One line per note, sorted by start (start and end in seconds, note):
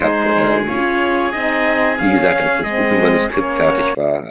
0.00 0.68 G#3
0.00 0.64 D#4
0.00 3.62 G#4
0.00 0.64 C5
0.66 1.34 C#4
0.66 1.32 F4
0.66 1.32 C#5
1.32 1.98 C4
1.32 1.98 D#4
1.32 1.98 D#5
1.98 2.63 C#4
1.98 2.65 C#4
1.98 2.63 F5
2.63 3.29 G#3
2.63 3.31 C4
2.63 3.29 D#5
3.31 3.95 A#3
3.31 3.95 C#4
3.31 3.95 C#5
3.62 3.95 F#4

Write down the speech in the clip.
habe ähm, wie gesagt, als das Buch im Manuskript fertig war,